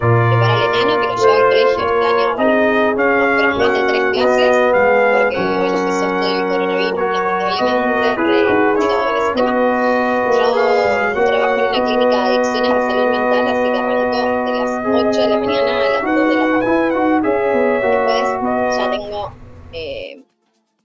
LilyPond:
<<
  \new Staff \with { instrumentName = "trumpet" } { \time 4/4 \tempo 4 = 101 d''2 c''4 cis''4 | dis''4 f''4 fis''4 dis''4 | f''4 fis''2~ fis''8. cis''16~ | cis''8. dis''4 b'4 cis''4 dis''16~ |
dis''4.~ dis''16 f''4 fis''4 dis''16~ | dis''1~ | dis''2 e''4 fis''4 | gis''8 fis''8 e''2 dis''4 | }
  \new Staff \with { instrumentName = "horn" } { \time 4/4 ais'2 c''4 ais'4 | gis'2 fis'2 | gis'4 ais'2.~ | ais'8. b'8 ais'8 gis'4. ais'8 b'16~ |
b'2~ b'8. cis''4 b'16~ | b'1~ | b'4 dis''4 cis''4 b'4~ | b'4 cis''2 b'4 | }
  \new Staff \with { instrumentName = "trombone" } { \time 4/4 f'1 | dis'4 cis'2 b4~ | b4 cis'2~ cis'8. fis'16~ | fis'4.~ fis'16 gis'8 fis'8 e'4 fis'16~ |
fis'4.~ fis'16 gis'4 fis'4~ fis'16~ | fis'1~ | fis'4 gis'2 fis'4 | e'8 fis'8 gis'4 fis'2 | }
  \new Staff \with { instrumentName = "tuba" } { \time 4/4 ais,4 ais4 a4 ais4 | c'4 cis'4 ais4 b4 | gis4 fis2.~ | fis8. b4 e'8 dis'8 cis'4 b16~ |
b4~ b16 ais4 gis8 ais4 b16~ | b1~ | b4 c'4 cis'4 dis'4 | e'8 dis'8 cis'8 b8 ais4 b4 | }
>>